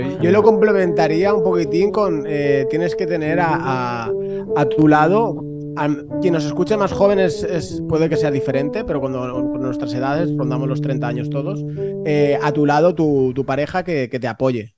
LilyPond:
\new Staff \with { instrumentName = "tuba" } { \time 4/4 \tempo 4 = 148 fis8 gis8 a4 gis4 a4 | gis8 fis8 gis4 a2 | d8 e8 fis4 g4 a4 | d2. d'4~ |
d'8 cis'8 b8 a8 gis8 fis8 e4 | a4 b4 cis'4 d'4~ | d'4 d2.~ | d4 g4 a2 | }